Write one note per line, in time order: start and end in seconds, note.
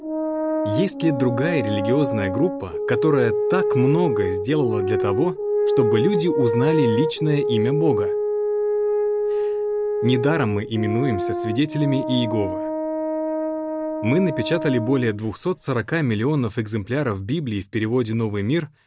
0.00 0.88 D#4
0.88 2.67 C#4
2.69 4.49 G#4
4.49 5.35 F#4
5.35 6.24 G#4
6.24 7.14 A#4
7.16 10.73 G#4
10.73 11.62 F4
11.62 15.20 D#4